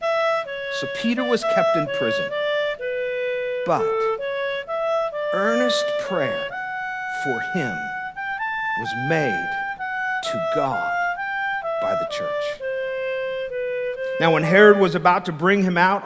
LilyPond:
\new Staff \with { instrumentName = "clarinet" } { \time 4/4 \tempo 4 = 129 e''4 cis''4. d''8 e''4 | cis''4 d''4 b'2 | a'4 cis''4 e''4 d''4~ | d''4 cis''4 fis''2~ |
fis''4. g''8 a''4 g''4~ | g''4 fis''4 e''4 f''4 | g''4 e''4 d''4 c''4~ | c''4 b'4 c''4 d''4 | }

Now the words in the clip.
So Peter was kept in prison. But earnest prayer for him was made to God by the church. Now, when Herod was about to bring him out